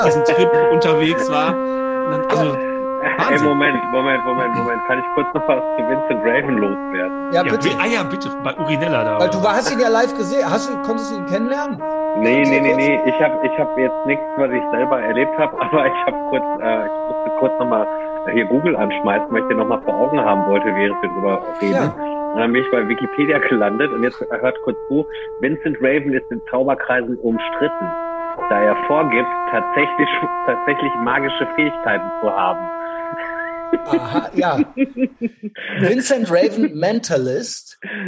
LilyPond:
\new Staff \with { instrumentName = "trombone" } { \time 4/4 \tempo 4 = 56 ais4 c'2 f'4~ | f'4 dis'4 cis'2 | dis'4 cis'2 dis'4~ | dis'4. d'8 dis'8 f'8 d'8 dis'8~ |
dis'4. d'8 c'8 d'4 f'8 | e'8 d'8 g'4. a'4.~ | a'4. e'4 f'4.~ | f'4 e'2. | }